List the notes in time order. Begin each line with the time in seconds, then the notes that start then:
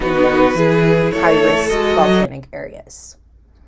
0.00 B3 D#4 F#4 B4
0.54 E3 E4 G#4
1.11 A3 A4 C#5
1.69 G#3 F#4 D#5
1.99 F#3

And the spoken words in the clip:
in those high risk volcanic areas.